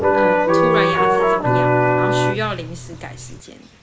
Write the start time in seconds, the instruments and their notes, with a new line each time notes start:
0.00 tuba G3, trombone D4, horn B4, trumpet B4
0.23 tuba F#3
0.45 tuba E3, trombone G4, trumpet C#5
0.95 tuba F#3, trombone F#4, horn A#4
1.22 trombone E4
1.41 tuba B2, trombone D4, horn F#4, trumpet B4